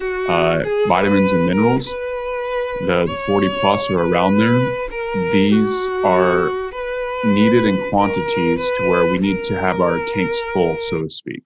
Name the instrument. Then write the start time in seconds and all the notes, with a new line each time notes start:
violin
0.00 F#4
0.63 G#4
0.93 B4
1.49 A#4
1.85 B4
3.06 C#5
3.97 B4
4.90 A#4
5.50 F#4
6.71 B4
7.98 A#4
8.56 B4
9.21 A#4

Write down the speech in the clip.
uh, vitamins and minerals, the, the 40 plus or around there, these are needed in quantities to where we need to have our tanks full, so to speak.